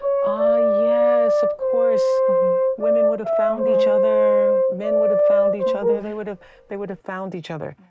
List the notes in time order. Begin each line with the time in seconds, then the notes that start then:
0.00 C#5
0.37 D5
1.59 C5
2.79 D5
3.24 E5
3.58 C5
4.82 D5
5.59 C5
5.81 A#4